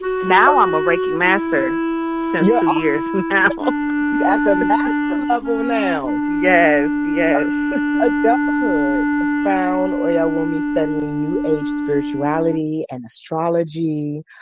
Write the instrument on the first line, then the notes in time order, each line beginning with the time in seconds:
clarinet
0.00 F#4
1.22 E4
3.59 D4
5.40 C#4
6.02 D4